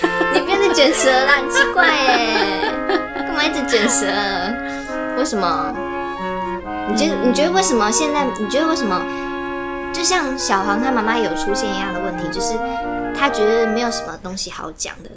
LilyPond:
<<
  \new Staff \with { instrumentName = "flute" } { \time 4/4 \tempo 4 = 136 c''4 cis''4 dis''4 cis''4 | c''4 ais'4 dis''4 f''4~ | f''2. dis''4 | f''8 fis''8 gis''4 ais''4 fis''4 |
gis''4 ais''2 gis''4~ | gis''1~ | gis''4 g''2 f''8 g''16 gis''16 | f''4.~ f''16 dis''2~ dis''16 | }
  \new Staff \with { instrumentName = "oboe" } { \time 4/4 a'4 ais'4 c''4 ais'4 | gis'4 g'4 gis'2~ | gis'1~ | gis'4 cis''2 c''4 |
cis''1~ | cis''2.~ cis''8 b'8 | ais'2 c''4. gis'8 | ais'4. gis'8 g'2 | }
  \new Staff \with { instrumentName = "clarinet" } { \time 4/4 f'2 fis'4 f'4 | dis'2. cis'4~ | cis'2. dis'4 | cis'8 dis'8 f'4 fis'8 f'8 dis'4 |
f'4 fis'2 f'4~ | f'1~ | f'4 dis'2.~ | dis'8 c'8 d'4 ais2 | }
  \new Staff \with { instrumentName = "bassoon" } { \time 4/4 f4 ais4 a4 ais4 | c'8 cis'8 dis'4 c'4 cis'4 | cis8 cis'16 cis4~ cis16 cis'4 c'4 | cis'4 cis4 fis4 gis4 |
cis'4 fis8 gis8 ais8 fis8 cis'4~ | cis'1 | d'4 dis'4 c'4 gis8 f8 | ais4 ais,4 dis2 | }
>>